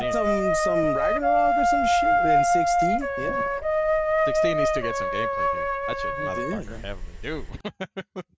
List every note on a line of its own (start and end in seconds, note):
0.00 1.20 D#5
1.21 3.00 F5
3.00 3.60 C#5
3.61 4.81 D#5
4.81 6.61 C#5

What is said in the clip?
get some some Ragnarok or some shit in sixteen? Yeah. 16 needs to get some gameplay, dude. That should It motherfucker did. heavily do.